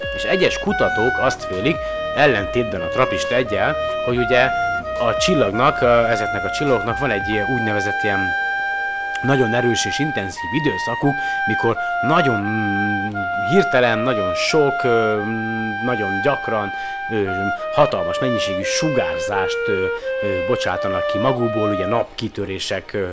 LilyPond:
\new Staff \with { instrumentName = "clarinet" } { \time 4/4 \tempo 4 = 87 cis''4 fis''4 dis''2 | cis''4 dis''4 f''4 dis''4 | f''2 g''2~ | g''2. ais''4 |
g''4 f''4 g''4 f''4 | dis''4 f''4 g''2~ | g''4 f''8 dis''8 d''4 c''4 | ais'4 c''4 d''4 dis''4 | }